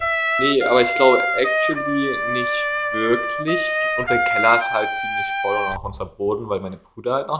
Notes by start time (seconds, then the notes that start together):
0.00 E5
0.60 F5
1.43 D#5
1.75 D5
3.46 D#5
4.06 F5
4.60 G5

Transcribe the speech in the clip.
nee, aber ich glaube actually nicht wirklich. Unser Keller ist halt ziemlich voll und auch unser Boden, weil meine Brüder halt noch